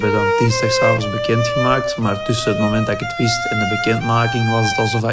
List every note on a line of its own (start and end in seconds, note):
0.00 0.48 A#4
0.49 0.99 C5
1.00 2.00 D5
2.02 3.00 D#5
3.00 4.00 F5
4.00 5.00 G5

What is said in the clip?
het dan dinsdagsavonds bekendgemaakt. Maar tussen het moment dat ik het wist en de bekendmaking was het alsof